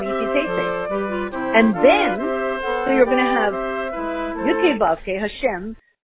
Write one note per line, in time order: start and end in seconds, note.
0.00 0.46 C4
0.00 0.45 G4
0.00 0.43 E5
0.00 0.23 E5
0.23 0.88 C5
0.43 0.88 F3
0.43 0.88 A4
0.43 1.30 D5
0.88 1.31 G3
0.88 1.08 G4
0.88 1.31 B4
1.08 1.30 F4
1.31 1.74 C3
1.31 1.73 E4
1.31 1.74 G4
1.31 1.73 C5
1.73 2.16 D4
1.73 2.16 F4
1.73 1.95 A4
1.73 2.16 F5
1.97 2.18 B4
2.16 2.60 C4
2.16 2.60 G4
2.16 3.05 C5
2.16 2.59 E5
2.60 2.86 B3
2.60 3.04 A4
2.60 3.03 F#5
2.86 3.04 A3
3.04 3.48 B3
3.04 3.91 G4
3.04 3.48 D5
3.04 3.48 G5
3.49 3.93 C4
3.49 3.91 C5
3.49 4.36 E5
3.91 4.33 G#3
3.91 4.78 E4
3.91 4.35 B4
4.33 4.76 A3
4.33 4.80 A4
4.33 4.80 C5